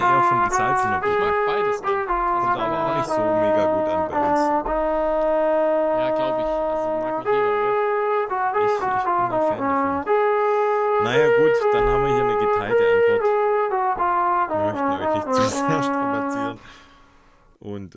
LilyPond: \new Staff \with { instrumentName = "trombone" } { \time 4/4 \tempo 4 = 116 f'4 fis'4 gis'4. g'8 | f'4 e'4 dis'2 | d'4 dis'2.~ | dis'2 gis'2 |
fis'8 gis'8 fis'8 f'8 dis'8 cis'4 gis'8~ | gis'4. ais'4 gis'4.~ | gis'8 ais'4 gis'4 fis'8 f'4 | dis'8 cis'8 dis'8 c'8 cis'2 | }